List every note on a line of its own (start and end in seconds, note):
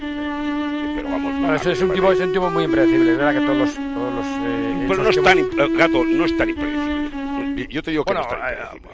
0.00 1.04 D4
1.04 1.57 C#4
1.61 2.41 F#4
2.42 2.67 G4
2.67 3.18 E4
3.18 3.72 D4
3.74 4.95 C#4
4.95 5.49 F#4
5.51 6.56 E4
6.56 7.09 D4
7.11 7.65 C#4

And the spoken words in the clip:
mm, Pero vamos. Bueno, eso es un tipo, es un tipo muy impredecible. Es verdad que todos los, todos los eh, Pero no es que tan. hemos- eh, Gato, no es tan impredecible. Yo te digo que Bueno, no es tan eh, impredecible.